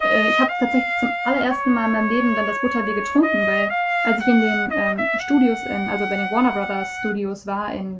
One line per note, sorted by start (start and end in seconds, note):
0.00 0.48 D#5
0.48 1.48 F5
1.49 3.21 C#5
3.21 3.69 D#5
3.69 4.19 F5
4.19 4.69 F#5
4.70 4.95 D#5
4.97 5.19 E5
5.19 7.17 F#5